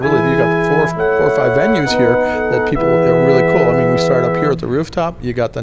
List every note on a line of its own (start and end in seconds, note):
0.00 0.95 E3
0.00 1.84 E4
0.00 0.91 G#4
0.00 0.92 G#5
0.95 1.86 A3
0.95 1.84 C#5
0.95 2.74 F#5
1.84 2.77 B3
1.84 2.74 D#4
1.84 2.29 B4
2.31 2.77 A4
2.74 4.58 E3
2.74 4.55 B3
2.74 4.59 G#4
2.74 4.56 E5